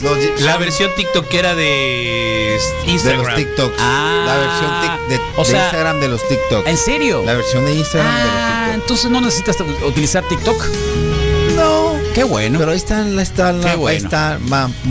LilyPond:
\new Staff \with { instrumentName = "violin" } { \time 4/4 \tempo 4 = 147 gis'4 ais'8 cis''4 c''8 cis''4~ | cis''4 c''2 ais'4 | gis'1 | ais'4 c''4 cis''4 c''4 |
ais'2 c''4 d''4~ | d''4 ais'2.~ | ais'4 b'8 a'8 gis'2~ | gis'1 | }